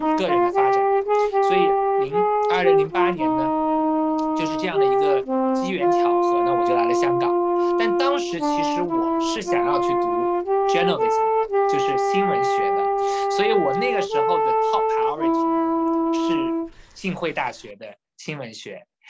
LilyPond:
\new Staff \with { instrumentName = "saxophone" } { \time 4/4 \tempo 4 = 115 dis'8 f'8 g'4 gis'8 g'4. | gis'4 g'8 f'8 dis'2~ | dis'4 g'4 c'4 f'4~ | f'1 |
d'4 e'4 f'2 | g'4 a'4 g'2~ | g'2. a'4~ | a'4 e'2. | }